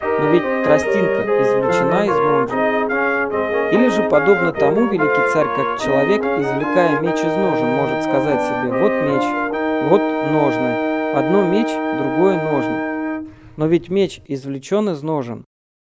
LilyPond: <<
  \new Staff \with { instrumentName = "trumpet" } { \time 4/4 \tempo 4 = 145 dis''1 | f''8 dis''8 cis''4 dis''4 f''4 | dis''2 f''4 dis''8 cis''8 | f''4 cis''4 dis''4 f''8 fis''8 |
gis''4 g''2.~ | g''4 dis''4 f''4 g''4~ | g''1~ | g''1 | }
  \new Staff \with { instrumentName = "horn" } { \time 4/4 ais'4 c''4 cis''4 c''4~ | c''4 ais'4 gis'2~ | gis'2. ais'4 | c''4 ais'4 gis'2 |
ais'2.~ ais'8 c''8 | d''4 c''4. ais'4.~ | ais'1~ | ais'1 | }
  \new Staff \with { instrumentName = "trombone" } { \time 4/4 g'4. gis'8 ais'4 gis'4 | a'4 f'4 dis'4 cis'4 | c'8 cis'8 dis'4 cis'8 c'8 ais4 | f'2 dis'4 cis'8 dis'8 |
f'4 dis'2. | d'4 g'4 f'4 dis'4~ | dis'1~ | dis'1 | }
  \new Staff \with { instrumentName = "tuba" } { \time 4/4 dis'8 d'8 c'4 g4 gis4 | f4 ais4 c'4 cis'4 | gis8 ais8 c'4 cis'4 g4 | a4 ais4 c'4 cis'4 |
d'4 dis'4 dis4 dis'4 | b4 c'4 d'4 dis'4~ | dis'1~ | dis'1 | }
>>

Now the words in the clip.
но ведь тростинка извлечена из мунджа». Или же подобно тому великий царь, как человек, извлекая меч из ножен, может сказать себе «вот меч, вот ножны. Одно меч, другое ножны. Но ведь меч извлечен из ножен.